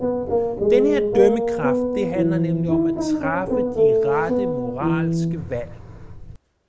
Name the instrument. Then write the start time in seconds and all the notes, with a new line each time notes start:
tuba
0.00 B3
0.29 A#3
0.59 G#3
1.12 A#3
1.61 B3
2.15 E3
2.68 E4
2.96 D#4
3.20 C#4
3.49 B3
3.75 A3
4.28 B3
4.80 E3